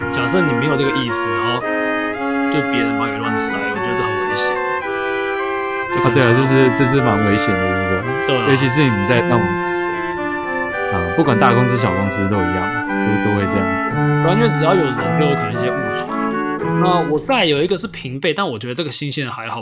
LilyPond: <<
  \new Staff \with { instrumentName = "trumpet" } { \time 4/4 \tempo 4 = 112 ais'4. c''8 cis''4 dis''4 | f''2 fis''4 a''4~ | a''4 g''2 a''4~ | a''4 f''2 g''4 |
a''1 | g''4 d''4 e''4 fis''4 | g''4 e''4 fis''2 | e''4 d''4 cis''4 b'4 | }
  \new Staff \with { instrumentName = "trumpet" } { \time 4/4 f'2 ais'4 gis'4~ | gis'2 a'8 b'8 cis''4 | d''8 c''8 b'4 c''4. d''8 | e''4 d''2 c''4~ |
c''2. d''4~ | d''4 b'4 c''8 b'8 a'4 | b'4 a'2.~ | a'8 gis'8 fis'4 e'8 fis'8 gis'4 | }
  \new Staff \with { instrumentName = "clarinet" } { \time 4/4 cis'4. dis'8 f'4 dis'4 | cis'2. fis'4~ | fis'4 g'2 f'4 | e'4 a'4 ais'4 g'4 |
f'1 | g'2. d'4~ | d'4 cis'4 d'4 cis'4 | b4 a8 b8 cis'8 d'8 e'4 | }
  \new Staff \with { instrumentName = "double bass" } { \time 4/4 ais2. c'4 | cis'2 a8 gis8 fis4 | b4 e'2 f'4 | cis'4 d'2 e'4 |
f'4 f4 f'8 e'8 d'8 c'8 | b4 g4 c'4 d'4 | g4 a4 d2 | e4 fis8 gis8 a4 e4 | }
>>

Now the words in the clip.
假设你没有这个意思，然后就别人把你乱塞，我觉得这很危险。就啊，对啊，这是这是蛮危险的一个，对、啊，尤其是你们在那种啊，不管大公司小公司都一样啊，都都会这样子。对、啊，因为只要有人，就有可能一些误传嘛。那我再有一个是平辈，但我觉得这个新鲜人还好。